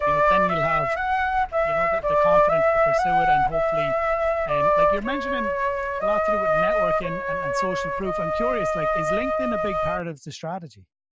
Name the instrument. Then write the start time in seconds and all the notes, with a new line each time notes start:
flute
0.00 D5
0.49 E5
0.96 F#5
1.51 E5
2.02 D5
2.49 E5
2.98 F#5
3.50 E5
4.48 D5
5.04 C#5
6.00 D#5
7.02 C#5
8.03 D#5